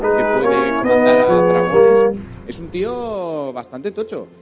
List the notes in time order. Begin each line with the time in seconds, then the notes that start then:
0.00 G#3 D#4 G#4 B4
0.41 A#3 C#4 F#4 C#5
0.66 E4
0.82 B3 D#4 D#5
1.27 F3 G#4 C#5
1.71 G3 A#3 A#4